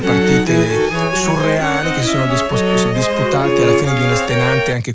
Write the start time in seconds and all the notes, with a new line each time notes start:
0.00 F#3 C#4 A4 F#5
0.22 D#4
0.45 E3 E4 G#4 G#5
0.69 D#3 F#4 A4
0.90 E3 G#4 C#5
1.12 F#3 F#4
1.25 E4
1.35 G#3 D#4 C5
1.58 A#3 C#4 C#5 F#5
1.82 C4 D#4 D#5
2.00 C#4 E4
2.06 E5
2.27 G#4 C#5
2.49 F#3 A4 D#5
2.93 G#3 G#4 C5
3.20 F#4
3.37 C#3 F4 G#4 C#5
3.84 C#4 G#4 C#5 F5
4.08 C4
4.29 A#3 A#4 G5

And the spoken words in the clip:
partite surreali che si sono disputate alla fine di un estenante, anche